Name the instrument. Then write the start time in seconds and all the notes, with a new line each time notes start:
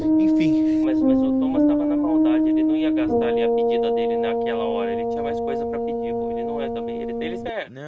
tuba
0.00 D#4
1.01 C4
1.53 D4
2.04 D#4
3.08 A#3